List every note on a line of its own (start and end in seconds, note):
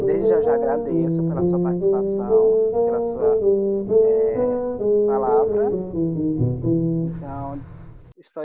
0.00 0.21 G3
0.21 0.43 A3
0.43 0.88 A#3
0.88 1.34 E3
1.37 1.80 F3
1.80 2.26 G3
2.28 2.73 A3
2.73 3.18 A#3
3.19 3.40 A3
3.40 3.86 G3
3.88 4.33 A3
4.35 4.78 B3
4.78 5.24 G#3
5.25 5.47 A3
5.47 5.70 G#3
5.71 5.93 F#3
5.93 6.14 E3
6.14 6.37 D#3
6.38 6.61 B2
6.63 7.09 E3